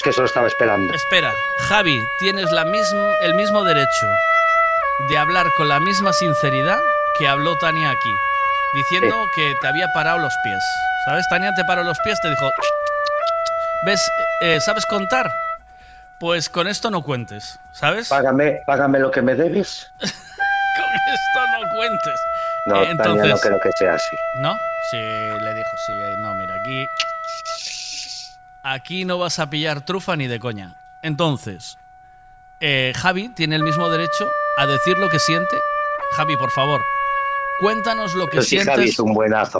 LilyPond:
\new Staff \with { instrumentName = "trumpet" } { \time 4/4 \tempo 4 = 50 cis''2 dis''4 e''4 | cis''4 d''4 cis''2 | fis''2 e''8 d''8 e''4~ | e''4 fis''2.~ |
fis''4 g''4 e''2~ | e''2. fis''4~ | fis''1 | d''2 cis''2 | }